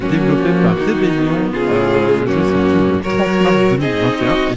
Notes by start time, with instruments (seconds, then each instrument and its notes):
0.00 cello F#3, viola A#3, violin C#4 F#4
0.37 cello F3
0.77 cello D#3, violin D#4
1.15 viola B3
1.51 cello C#3, violin F4 G#4
1.90 viola G#3
2.26 cello F#2, viola A#3, violin C#4 F#4
3.02 cello F#3, viola F#4, violin A#4 C#5
3.77 cello C4, viola D#4, violin G#4 D#5
4.18 violin F#4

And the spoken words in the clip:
développé par Rebellion. Euh, le jeu est sorti le 30 mars 2021 et